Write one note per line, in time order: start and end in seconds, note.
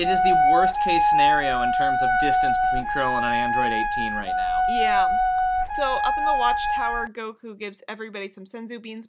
0.00 0.71 F#5
0.72 1.41 G#5
1.41 2.82 F#5
2.82 4.23 G#5
4.24 5.65 F#5
5.68 7.07 G#5